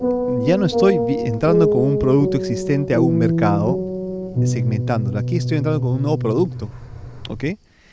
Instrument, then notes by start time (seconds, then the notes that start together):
tuba
0.00 B3
0.71 A#3
1.45 G#3
2.19 F#3
2.92 E3
3.64 F#3
4.35 B2